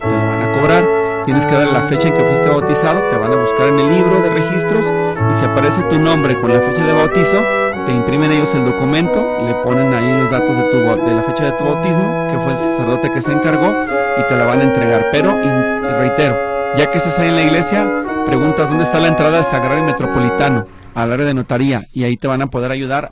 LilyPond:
<<
  \new Staff \with { instrumentName = "trumpet" } { \time 4/4 \tempo 4 = 93 e''2 fis''4 e''4 | d''4 cis''4 b'2 | a'4 cis''4 d''4 e''4 | fis''2. e''4 |
fis''4 gis''2.~ | gis''8 fis''4 f''4 g''4 gis''8~ | gis''8 f''2.~ f''8 | fis''4 gis''2 fis''4 | }
  \new Staff \with { instrumentName = "horn" } { \time 4/4 a'2. gis'4 | a'8 b'8 cis''8 a'4. gis'4 | e'4 fis'2 b'4 | ais'2 b'4. a'8 |
b'1~ | b'8 c''4 cis''2 dis''8~ | dis''8 cis''2. b'8 | ais'4 dis''4 cis''8 b'8 ais'4 | }
  \new Staff \with { instrumentName = "trombone" } { \time 4/4 cis'2 d'8 cis'8 b4 | fis'4 e'2~ e'8 d'8 | cis'2 b8 d'8 g'4 | cis'2 dis'4 e'4 |
b4 e'2.~ | e'8 fis'4 gis'4 ais'4 gis'8~ | gis'1 | fis'2 f'4 cis'4 | }
  \new Staff \with { instrumentName = "tuba" } { \time 4/4 a,4 a4 d4 e4 | fis8 gis8 a4 e2 | a,4 ais4 b4 g4 | fis2 b4 cis'4 |
dis'4 e'4 e4. e'8~ | e'8 dis'4 cis'4 c'8 ais8 c'8~ | c'8 cis'2~ cis'8 d'16 cis'16 d'8 | dis'8 cis'8 b4 cis'4 fis4 | }
>>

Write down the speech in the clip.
Te la van a cobrar, tienes que darle la fecha en que fuiste bautizado, te van a buscar en el libro de registros y si aparece tu nombre con la fecha de bautizo, te imprimen ellos el documento, le ponen ahí los datos de, tu, de la fecha de tu bautismo, que fue el sacerdote que se encargó, y te la van a entregar. Pero, reitero, ya que estés ahí en la iglesia, preguntas dónde está la entrada al Sagrario Metropolitano, al área de notaría, y ahí te van a poder ayudar.